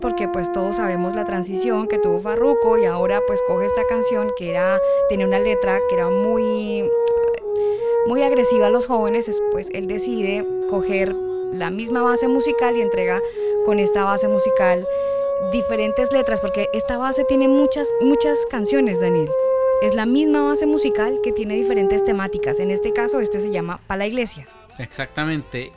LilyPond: \new Staff \with { instrumentName = "horn" } { \time 4/4 \tempo 4 = 81 f'2 fis'8 gis'8 ais'4 | b'2 cis''4 b'4~ | b'4 ais'4 gis'8 ais'8 b'4 | ais'8 gis'8 fis'2. |
ais'2 gis'4 c''4 | cis''2. c''4 | ais'4 gis'8 ais'8 c''4 gis'4~ | gis'4 g'4 gis'2 | }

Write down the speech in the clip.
porque pues todos sabemos la transición que tuvo Farruko y ahora pues coge esta canción que era tiene una letra que era muy muy agresiva a los jóvenes, pues él decide coger la misma base musical y entrega con esta base musical diferentes letras, porque esta base tiene muchas, muchas canciones, Daniel. Es la misma base musical que tiene diferentes temáticas. En este caso, este se llama Pa' la Iglesia. Exactamente.